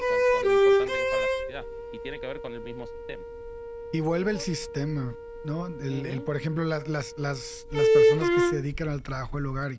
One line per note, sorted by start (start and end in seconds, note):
0.00 0.43 B4
0.43 0.86 G4
0.87 1.50 C5
1.50 7.74 A#4
7.74 8.17 A4
8.20 8.64 F4